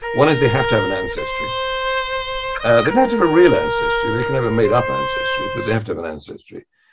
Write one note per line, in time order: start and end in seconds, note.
0.02 1.16 A#4
1.16 2.59 C5
2.59 2.88 D#5
2.89 4.62 A#4
4.63 5.77 C5